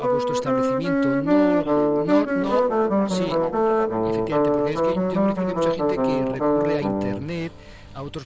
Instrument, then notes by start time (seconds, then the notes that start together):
bassoon
0.00 B3
0.44 C4
0.81 C#4
1.25 D4
1.64 D3
2.06 D4
2.25 C#4
2.49 B3
2.69 A3
2.88 G3
3.09 F#3
3.28 E3
3.52 A3
3.88 A2
4.30 D3
4.74 E3
4.94 F#3
5.14 G3
5.35 F#3
5.53 E3
5.78 D3
5.94 C3
6.38 D3
6.79 G2